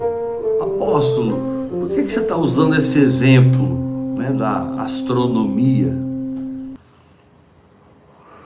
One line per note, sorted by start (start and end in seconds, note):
0.00 0.42 A#3
0.42 0.62 A3
0.62 0.83 G3
0.83 1.26 A3
1.27 1.69 C4
1.70 1.87 F3
1.87 2.09 G3
2.10 2.31 A3
2.33 2.54 F3
2.54 6.76 C4